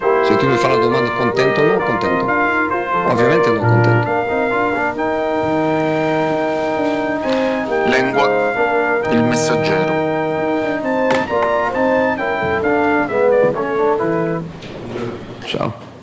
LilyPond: <<
  \new Staff \with { instrumentName = "trumpet" } { \time 4/4 \tempo 4 = 133 c''2 d''4 dis''4 | d''8 dis''8 f''4 c''4 d''4 | ais'4 f''2 g''4~ | g''1 |
gis''4 g''4 f''2 | g''1 | a''4 ais''4 a''4 g''4 | f''4 e''8 d''8 cis''4 b'4 | }
  \new Staff \with { instrumentName = "horn" } { \time 4/4 g'4 f'4 ais'2~ | ais'2~ ais'8 a'8 ais'4 | f'4 ais'2.~ | ais'1 |
c''4 g'4 c''4 ais'4~ | ais'1 | c''4 d''4 c''4 ais'8 a'8~ | a'4 b'4 a'2 | }
  \new Staff \with { instrumentName = "trombone" } { \time 4/4 e'4 f'2 g'4 | f'1 | d'4. dis'8 f'8 d'8 dis'4~ | dis'1~ |
dis'2. d'4 | dis'1~ | dis'4 f'4 dis'4 e'4 | d'4 b4 cis'8 d'8 e'4 | }
  \new Staff \with { instrumentName = "tuba" } { \time 4/4 ais4. a8 ais4 g8 a8 | ais8 c'8 d'8 dis'8 f'8 f8 ais4 | ais,4 ais8 c'8 d'8 ais8 dis'4 | dis2 dis'4 d'4 |
c'4 ais4 gis4 ais4 | dis2. dis'8 d'8 | c'4 ais4 c'4 cis'4 | d'4 gis4 a4 e4 | }
>>